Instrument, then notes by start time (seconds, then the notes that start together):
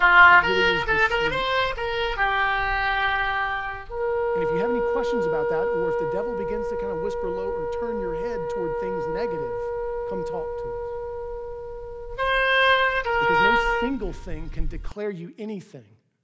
oboe
0.00 F4
0.42 A#4
0.87 A4
1.10 A#4
1.30 C5
1.76 A#4
2.16 G4
3.89 A#4
12.17 C5
13.05 A#4